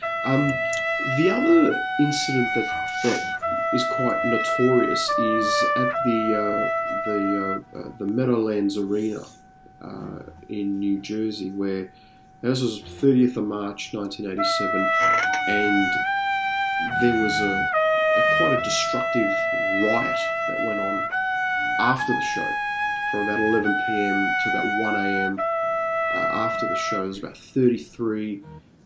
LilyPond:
\new Staff \with { instrumentName = "trumpet" } { \time 4/4 \tempo 4 = 71 e''2 fis''2 | e''2 d''4 e''4~ | e''4 fis''2.~ | fis''1~ |
fis''4 e''4 fis''4 g''4 | fis''4 dis''4 e''2~ | e''4 fis''4 gis''2 | fis''2 e''2 | }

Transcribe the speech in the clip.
um, the other incident that that is quite notorious is at the uh, the uh, uh, the Meadowlands Arena uh, in New Jersey, where this was 30th of March 1987, and there was a, a quite a destructive riot that went on after the show, from about 11 p.m. to about 1 a.m. Uh, after the show, there was about 33